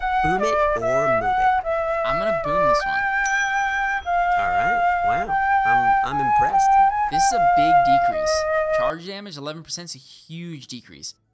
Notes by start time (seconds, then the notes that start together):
0.00 F#5
0.38 D5
0.80 E5
1.21 F#5
1.63 E5
2.43 D5
2.79 G5
4.04 F5
5.26 G5
6.10 G#5
6.51 G5
6.89 G#5
7.11 G5
7.31 F5
8.12 D#5